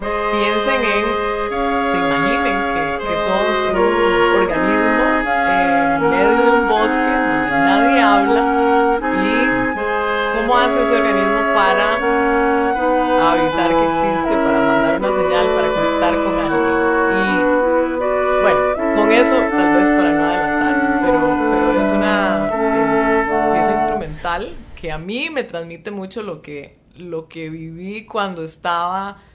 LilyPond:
<<
  \new Staff \with { instrumentName = "flute" } { \time 4/4 \tempo 4 = 80 dis''2 f''2 | dis''4 cis''4 dis''4 f''4 | fis''2 f''4 fis''4 | gis''2 e''2 |
fis''2 gis''4 e''4 | d''2 cis''4 b'4 | d''4 e''4 fis''2~ | fis''4 e''2 fis''4 | }
  \new Staff \with { instrumentName = "oboe" } { \time 4/4 c''2 cis''2 | c''4 ais'4 gis'2 | ais'4 gis'2 ais'4 | gis'4 c''4 cis''2~ |
cis''4 b'2 ais'4 | b'2 fis'2 | b'4 a'2. | b'2 a'2 | }
  \new Staff \with { instrumentName = "clarinet" } { \time 4/4 gis'1~ | gis'8 fis'8 f'4 dis'4 cis'4~ | cis'4 dis'4 cis'2 | dis'4 gis'2. |
cis'4 dis'4 e'2 | fis'4 e'2 d'8 e'8 | fis'4 e'4 d'2~ | d'2 cis'4 a4 | }
  \new Staff \with { instrumentName = "bassoon" } { \time 4/4 gis2 cis'2 | gis4 ais4 c'4 cis'4 | ais4 c'4 cis'4 ais4 | c'4 gis4 cis'4. b8 |
ais4 b4 e4 cis'4 | b8 a8 gis4 ais4 b4~ | b4 cis'4 d'4. cis'8 | b8 a8 g4 a4 d4 | }
>>